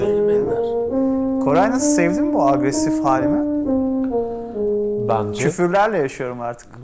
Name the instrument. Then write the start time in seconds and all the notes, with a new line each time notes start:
tuba
0.00 G#3
0.46 A#3
0.90 C4
1.79 D4
2.72 D#4
3.19 D4
3.65 C4
4.10 A#3
4.53 G#3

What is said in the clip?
Değil mi? Koray nasıl sevdin bu agresif halimi? Bence Küfürlerle yaşıyorum artık.